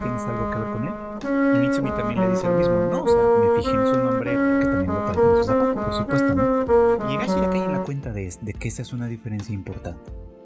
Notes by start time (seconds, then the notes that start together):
0.00 G#3
1.22 C#4
1.82 G#3
2.15 F#3
2.41 F3
3.04 A#3
3.62 C4
4.24 C#4
4.86 G#3
5.15 A#3
5.45 C4
5.74 G#3
6.07 C#4
6.35 C4
6.67 A#3
6.97 G#3
7.26 F#3